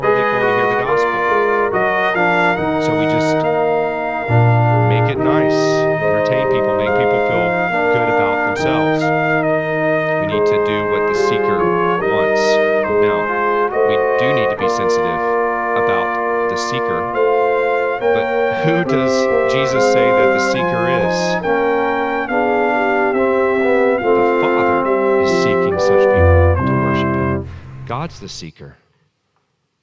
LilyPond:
<<
  \new Staff \with { instrumentName = "trumpet" } { \time 4/4 \tempo 4 = 70 dis''4 d''4 dis''8 f''8 fis''4 | f''2 dis''2 | f''2 g''8 f''8 dis''4 | c''4. cis''8 dis''4 c''4 |
dis''4 d''2. | f''4 g''4 e''4 f''4 | gis''4 g''4 f''4 e''4 | f''4 e''4 d''4 c''4 | }
  \new Staff \with { instrumentName = "horn" } { \time 4/4 b'4 ais'2.~ | ais'4. gis'8 g'4 c''4~ | c''4 ais'2. | gis'2 ais'4 gis'4 |
c''4 ais'2. | c''4 cis''4 c''2~ | c''4 ais'4 gis'8 g'4. | f'4 g'4. f'8 e'4 | }
  \new Staff \with { instrumentName = "trombone" } { \time 4/4 gis'8 fis'8 f'4 fis'8 d'8 dis'4~ | dis'4 d'4 dis'2~ | dis'4 d'4 dis'2~ | dis'4 f'4 dis'4. f'8 |
fis'4 f'2.~ | f'4 ais'4 g'4 c'4 | f'8 dis'8 cis'4 d'4 c'8 b8 | c'2 b4 g4 | }
  \new Staff \with { instrumentName = "tuba" } { \time 4/4 gis4 ais8 gis8 fis8 f8 dis4 | ais4 ais,4 dis4 gis8 g8 | gis8 f8 ais4 dis2 | gis4 g8 f8 g4 gis4 |
a4 ais2. | a4 ais4 c'8 ais8 gis8 g8 | f4 ais4 b4 c'4 | a4 g8 f8 g8 f,8 c4 | }
>>